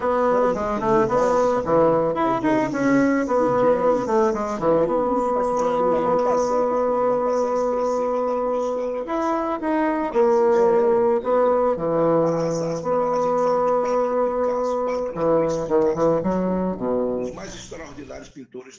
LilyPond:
\new Staff \with { instrumentName = "bassoon" } { \time 4/4 \tempo 4 = 111 b4 gis8 a8 b4 e4 | e'8 dis'8 cis'4 b4. a8 | gis8 e8 b2.~ | b1~ |
b8. e'4 dis'4 ais4~ ais16~ | ais8. b4 e2 b16~ | b1 | e4 dis8 e8 fis4 b,4 | }